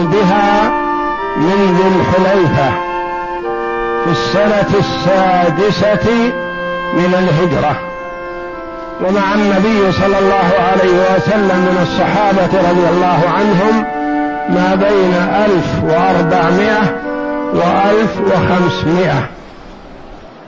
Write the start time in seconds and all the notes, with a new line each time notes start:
0.00 D4 F4 D5 A5
1.15 E4 G4 A#5
1.70 C5
2.28 F4 A5
3.41 A#3 D5 G5
4.53 C4 E4 C5
5.68 F3 F4 A5
7.95 F4
8.51 E4
9.08 D4 D5
9.66 C4
10.20 A#3 G5
11.32 C4 E4 C5
11.90 A#4
12.44 C#4 A4 A5
13.59 D4 F#5
14.71 G#3 B4 E5
15.84 A#3 C#4 F#4
16.99 B3 D4 D5
17.56 E4 G#4
18.12 F#3 F#4 A#4 C#5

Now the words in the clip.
بها من ذي الحليفة في السنة السادسة من الهجرة. ومع النبي صلى الله عليه وسلم من الصحابة رضي الله عنهم ما بين ألف وأربعمائة وألف وخمسمائة.